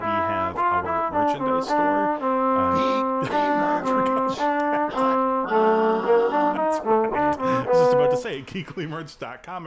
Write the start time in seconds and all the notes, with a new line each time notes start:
0.00 E4
0.56 F4
0.85 E4
1.12 D4
1.38 C4
1.68 D4
2.19 C4
3.31 D4
3.82 C4
4.37 D4
4.94 C4
5.48 A3
6.05 A#3
6.30 D4
6.56 D#4
6.84 A3
7.14 D4
7.38 C4
7.67 B3